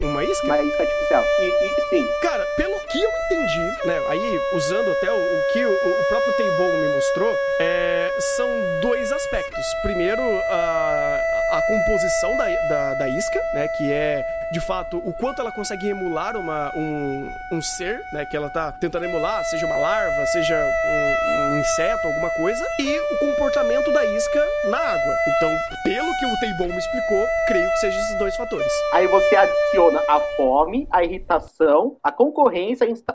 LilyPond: \new Staff \with { instrumentName = "violin" } { \time 4/4 \tempo 4 = 63 d''2. e''4 | cis''1~ | cis''2 e''2~ | e''1 |
fis''1 | e''1 | d''2 e''4 fis''4 | e''2 d''2 | }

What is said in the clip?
uma isca? Uma isca artificial. E, e, sim. Cara, pelo que eu entendi, né, aí usando até o, o que o, o, próprio Table me mostrou, é, são dois aspectos. Primeiro, a, a composição da, da, da isca, né, que é, de fato, o quanto ela consegue emular uma, um, um ser, né, que ela tá tentando emular, seja uma larva, seja um, um inseto, alguma coisa, e o comportamento da isca na água. Então, pelo que o Table me explicou, creio que sejam esses dois fatores. Aí você adiciona a fome, a irritação, a concorrência,